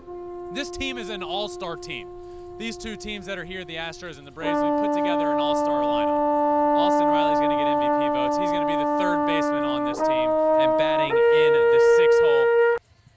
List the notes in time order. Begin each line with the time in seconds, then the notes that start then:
0.00 F4
4.41 D4
9.98 D#4
11.09 A#4